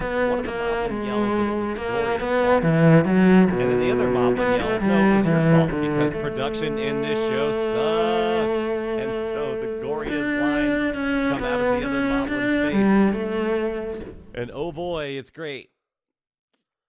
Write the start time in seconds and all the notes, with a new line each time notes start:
0.00 B3
0.45 A#3
0.89 G#3
1.76 A#3
2.20 B3
2.62 E3
3.04 F#3
3.51 B2
4.37 B3
4.61 A3
4.80 G3
5.24 E3
5.71 D3
6.12 A3
10.08 D4
10.94 C#4
11.39 B3
11.82 C#4
12.28 D4
12.71 G3
13.12 A3